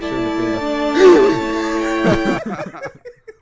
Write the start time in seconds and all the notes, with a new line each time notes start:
0.00 A3 E4 D5 A5
0.60 D4
1.18 E4 C#5
1.80 G5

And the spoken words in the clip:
Schöne Bilder.